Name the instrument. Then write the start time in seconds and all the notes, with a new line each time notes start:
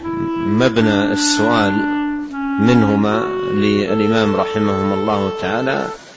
clarinet
0.00 E4
0.77 D4
2.29 C#4
3.07 F#4
3.84 A4